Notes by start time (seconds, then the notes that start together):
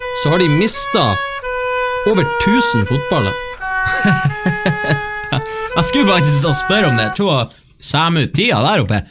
0.00 B4
0.73 C#5
1.42 B4
2.13 A#4
2.84 B4
3.60 F#4
4.28 G#4
5.36 A4
5.70 B4
6.45 F#4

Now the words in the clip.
så har de mista over 1000 fotballer. Jeg skulle faktisk spørre om det. Jeg tror Sæm ut tida der oppe.